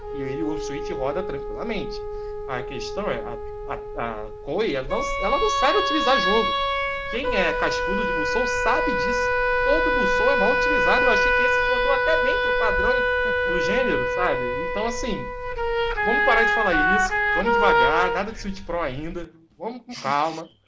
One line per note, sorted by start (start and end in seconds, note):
0.00 4.89 G#4
4.89 7.17 C#5
7.23 15.56 B4
15.56 15.94 A#4
15.95 16.71 G#4
16.71 17.09 F#4
17.09 17.44 G#4
17.44 18.20 A#4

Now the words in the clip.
E ele, o Switch roda tranquilamente. A questão é, a, a, a Koei, ela não, ela não sabe otimizar jogo. Quem é cascudo de Musou sabe disso. todo Musou é mal utilizado. Eu achei que esse rodou até bem pro padrão do gênero, sabe? Então, assim, vamos parar de falar isso, vamos devagar, nada de Switch Pro ainda, vamos com calma,